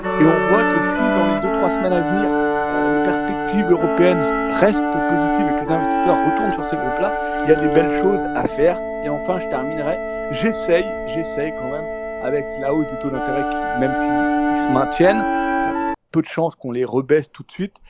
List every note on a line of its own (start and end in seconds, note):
0.00 0.95 F#3
0.00 0.47 F#4
0.00 0.93 A4
0.00 0.96 D5
0.49 1.41 D4
0.93 1.42 G3
0.93 1.40 B4
0.93 1.88 E5
1.41 1.88 A3
1.41 1.86 C#4
1.41 15.94 A4
1.86 3.76 D3
1.86 3.74 D4
1.86 3.74 F#5
3.74 4.70 A3
3.74 4.68 C#4
3.74 4.68 E5
4.68 5.61 D4
4.68 5.64 D4
4.68 5.63 F#5
5.63 6.56 C#4
5.63 6.57 E4
5.63 6.57 G5
6.56 7.49 D4
6.56 8.46 D4
6.56 8.45 F#5
7.52 8.45 D3
8.45 13.12 A3
8.45 13.10 C#4
8.45 13.14 E5
13.10 14.98 D4
13.10 14.99 D4
13.10 15.01 F#5
15.01 15.94 C#4
15.01 15.94 E4
15.01 15.71 G5
15.73 15.94 A5